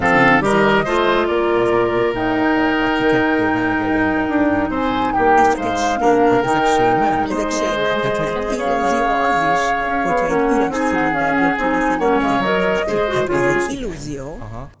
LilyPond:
<<
  \new Staff \with { instrumentName = "flute" } { \time 4/4 \tempo 4 = 140 f''4 dis''2 d''4~ | d''4 g''2.~ | g''2. gis''4 | g''4 f''2 g''4~ |
g''4 dis''2. | f''1 | fis''4 gis''8 fis''8 f''8 fis''8 gis''4 | fis''8 f''8 dis''2 cis''4 | }
  \new Staff \with { instrumentName = "oboe" } { \time 4/4 a'4 ais'4 c''4 ais'4~ | ais'1~ | ais'2. c''4 | g'4 c''4 ais'2~ |
ais'4 c''2. | cis''1~ | cis''4 gis'2. | cis''2 c''4 gis'4 | }
  \new Staff \with { instrumentName = "clarinet" } { \time 4/4 c'4 g'4 f'2~ | f'4 dis'2.~ | dis'1~ | dis'2 d'4 dis'4~ |
dis'2 gis'2~ | gis'1 | cis'4 dis'4 cis'4 dis'4 | cis'4 ais'4 gis'8 fis'8 f'4 | }
  \new Staff \with { instrumentName = "bassoon" } { \time 4/4 f4 g4 a4 ais4~ | ais4 dis'2 dis4~ | dis4 dis'4 d'4 c'4 | ais4 gis4 ais4 dis4~ |
dis4 gis2. | cis2. cis'8 b8 | ais4 c'4 cis'4 c'4 | ais8 gis8 fis4 gis4 cis4 | }
>>